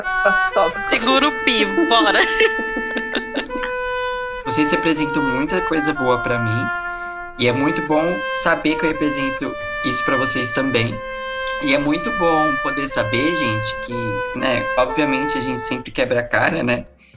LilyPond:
\new Staff \with { instrumentName = "oboe" } { \time 4/4 \tempo 4 = 121 fis'4 b'8 g'8 a'2~ | a'2. b'4~ | b'4 a'4 ais'4 a'8 g'8 | f'2. a'4 |
c''4. ais'8 c''4 d''4~ | d''2 c''2 | d''2 c''2 | b'4 c''4 a'2 | }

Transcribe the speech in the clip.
Próximo tópico. Segura o pi, bora. Vocês representam muita coisa boa pra mim. E é muito bom saber que eu represento isso pra vocês também. E é muito bom poder saber, gente, que, né, obviamente a gente sempre quebra a cara, né?